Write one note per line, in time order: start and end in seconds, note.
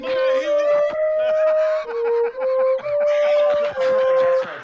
0.00 0.43 C5
0.43 0.90 D5
0.90 1.84 D#5
1.85 2.31 A#4
2.34 2.80 C5
2.82 3.75 D5
3.75 4.44 C5